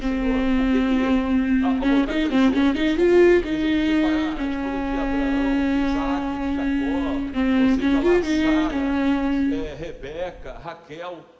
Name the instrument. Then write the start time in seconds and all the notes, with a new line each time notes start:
viola
0.00 C4
1.82 C#4
2.09 D#4
2.30 C4
2.53 C#4
2.75 D#4
2.97 F4
3.44 D#4
4.37 C#4
7.33 C4
7.80 C#4
8.03 F4
8.23 D#4
8.71 C#4